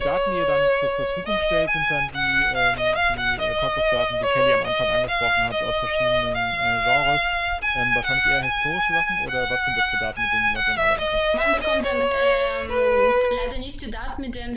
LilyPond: \new Staff \with { instrumentName = "violin" } { \time 4/4 \tempo 4 = 142 cis''2. dis''4 | gis''4 fis''4 f''8 dis''8 f''8 fis''8 | dis''2 cis''4 dis''4 | f''4 dis''2 f''4~ |
f''2 gis''4 fis''4 | gis''2 fis''2 | gis''4 fis''8 e''8 dis''4 e''8 dis''8 | cis''2 b'2 | }